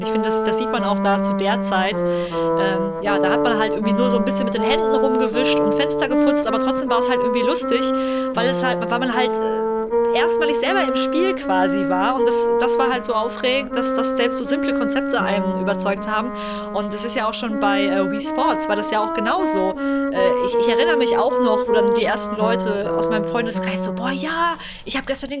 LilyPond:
\new Staff \with { instrumentName = "bassoon" } { \time 4/4 \tempo 4 = 79 a4 g4. f8 e4 | d4 g4 a4 d4 | d'8 c'8 b4 c'4 f4 | a4 ais4 c'4 cis'4 |
ais4 gis4 c'4 cis'4 | fis4 gis2 cis'4 | dis'4 e'8 dis'8 cis'8 b8 ais4 | b8 ais8 gis8 fis8 e4 fis4 | }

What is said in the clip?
Ich finde, das, das sieht man auch da zu der Zeit. Ähm, ja, da hat man halt irgendwie nur so ein bisschen mit den Händen rumgewischt und Fenster geputzt, aber trotzdem war es halt irgendwie lustig, weil es halt, weil man halt äh, erstmalig selber im Spiel quasi war. Und das, das war halt so aufregend, dass, dass selbst so simple Konzepte einem überzeugt haben. Und das ist ja auch schon bei äh, Wii Sports, war das ja auch genauso. Äh, ich, ich erinnere mich auch noch, wo dann die ersten Leute aus meinem Freundeskreis so, boah, ja, ich habe gestern den